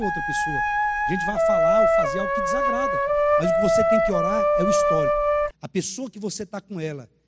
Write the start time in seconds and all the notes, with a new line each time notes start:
0.00 G#5
1.35 E5
2.03 C#5
3.07 D5
3.42 E5
4.11 D5